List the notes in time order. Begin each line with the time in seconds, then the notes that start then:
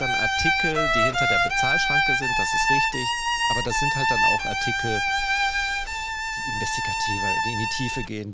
0.00 G5
0.75 E5
1.13 F5
1.49 G5
2.21 A5
2.92 A#5
3.69 A5
4.39 G5
5.86 A5